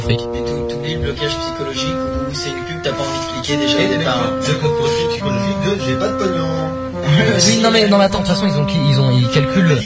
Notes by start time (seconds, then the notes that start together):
0.00 A#2
1.16 E4
1.74 C4
2.33 F4
2.87 E4
3.47 D4
4.06 C4
4.60 A#3
5.18 G3
5.77 C4
6.91 F3
8.08 G3
9.20 C4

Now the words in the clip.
fric. Mais tu oublies le blocage psychologique où c'est une pub, t'as pas envie de cliquer déjà au départ. le côté psychologique de j'ai pas de pognon. Oui, non mais non mais attends, de toute façon, ils ont ils ont ils Tu calculent.